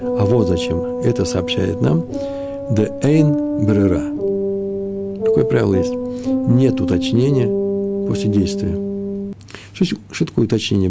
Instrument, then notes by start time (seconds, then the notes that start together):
tuba
0.00 B3
2.11 C#4
3.12 D4
4.17 G3
5.19 A3
5.72 B3
6.24 C4
7.28 G3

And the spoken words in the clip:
а вот зачем. Это сообщает нам де эйн брера. Такое правило есть. Нет уточнения после действия. Что, что такое уточнение?